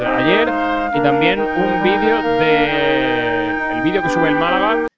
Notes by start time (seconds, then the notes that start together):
0.00 C4 D#4 G4 D#5
0.23 A#3
0.45 G#3 C5 F5
0.90 A#3 D4 A#4
1.35 D#3 D#4 G5
1.58 F3
1.78 G3
2.00 D#3
2.22 A#3 F5
2.46 D4
2.66 D#3 D#4 G5
3.57 D#4
4.00 B3 D4 G4
4.45 C4 D#4
4.67 A#3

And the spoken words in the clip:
ayer. Y también un vídeo de el vídeo que sube el Málaga